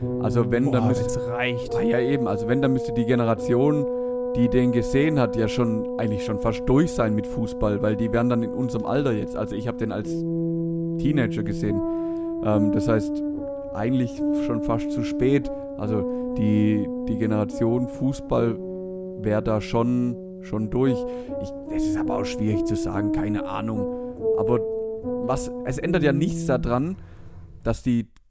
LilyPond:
\new Staff \with { instrumentName = "tuba" } { \time 4/4 \tempo 4 = 72 b,4 b4 ais2 | b1~ | b1 | e2 e'4 d'4 |
cis'4 d'4. cis'8 b4~ | b4 cis'4 fis2~ | fis4 b8 cis'8 dis'8 b8 e'8 dis'8 | cis'8 b8 a4 b4 e4 | }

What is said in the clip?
Also wenn, dann Boah, müsste, wenn's reicht. Ah ja, eben. Also wenn, dann müsste die Generation, die den gesehen hat, ja schon eigentlich schon fast durch sein mit Fußball, weil die wären dann in unserem Alter jetzt. Also ich habe den als Teenager gesehen. Ähm, das heißt, eigentlich schon fast zu spät. Also die, die Generation Fußball wäre da schon, schon durch. Ich, das ist aber auch schwierig zu sagen, keine Ahnung. Aber was, es ändert ja nichts daran, dass die